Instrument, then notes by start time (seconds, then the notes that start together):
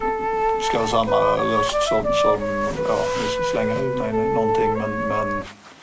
flute
0.00 A4
1.06 B4
1.36 C#5
1.71 D5
1.86 E5
2.03 D5
2.38 C#5
2.75 B4
4.11 A4
4.74 C#5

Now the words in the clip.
ska ha samma röst som, som ja, nu slänger jag ur mig någonting men, men